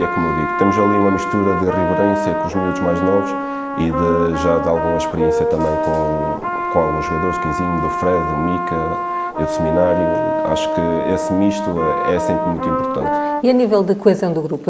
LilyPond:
\new Staff \with { instrumentName = "trombone" } { \time 4/4 \tempo 4 = 143 f'1 | dis'2 cis'2~ | cis'4~ cis'16 c'4 cis'4 dis'8.~ | dis'16 ais4 dis'2 f'8.~ |
f'1~ | f'2~ f'16 dis'4.~ dis'16~ | dis'1 | f'4 dis'4 c'4 d'4 | }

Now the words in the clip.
e é como eu digo, temos ali uma mistura de irreverência com os miúdos mais novos e de, já de alguma experiência também com, com alguns jogadores, Quinzinho, do Fred, do Mica, e do seminário. Acho que esse misto é sempre muito importante. E a nível de coesão do grupo,